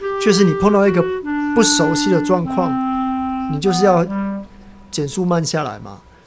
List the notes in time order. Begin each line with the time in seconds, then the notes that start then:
0.00 G4
0.84 F#4
1.22 D4
2.42 C4
3.62 B3
4.04 G3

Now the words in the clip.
确实你碰到一个不熟悉的状况，你就是要。减速慢下来嘛？